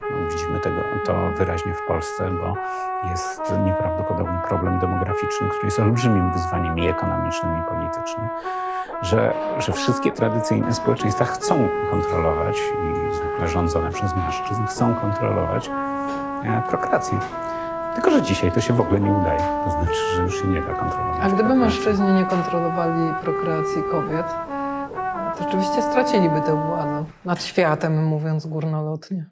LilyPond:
\new Staff \with { instrumentName = "trombone" } { \time 4/4 \tempo 4 = 71 gis'2. fis'4 | dis'4 e'8 fis'8 gis'4 fis'4 | e'2 fis'8 e'8 dis'8 cis'8 | dis'8 e'8 fis'8 gis'2~ gis'8~ |
gis'8 fis'4 e'4 cis'4 fis'8~ | fis'8 e'2 d'4 a'8 | g'8 fis'4 g'8 fis'4. g'8~ | g'8 e'8 cis'8 fis'16 e'16 d'2 | }